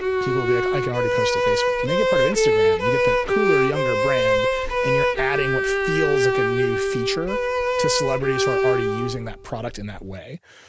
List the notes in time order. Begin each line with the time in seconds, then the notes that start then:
0.00 F#4
0.93 B4
1.86 C5
2.34 A4
2.79 B4
3.28 G4
3.73 C5
4.69 B4
5.15 G4
7.27 B4
8.22 G4